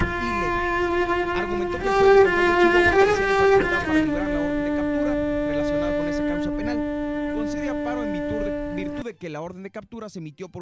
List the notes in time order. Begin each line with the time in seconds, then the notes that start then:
0.00 F4
1.80 G4
2.25 F4
2.92 G4
3.03 G#4
3.15 G4
3.62 F4
3.84 D#4
4.07 D4